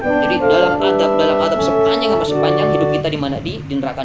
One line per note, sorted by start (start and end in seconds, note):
0.00 0.40 B3
0.00 1.52 D4
0.00 0.38 D5
0.00 0.38 G5
0.38 0.77 A3
0.38 0.76 C5
0.38 0.77 F5
0.78 1.53 G3
0.78 1.52 B4
0.78 2.28 E5
1.52 2.25 A3
1.52 2.27 C#4
1.52 3.02 A4
2.25 3.00 D3
2.25 3.04 F#4
2.25 3.03 D5